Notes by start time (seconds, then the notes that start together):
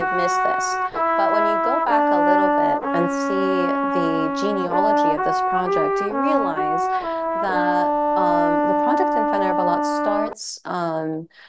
0.00 F#4
0.95 E4
1.87 D4
2.83 C#4
4.71 D4
5.16 F#4
5.65 G4
6.10 C#4
6.56 F#4
7.02 E4
7.50 D4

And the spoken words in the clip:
of miss this. But when you go back a little bit and see the genealogy of this project, you realize that um, the project in Fener-Balat starts um,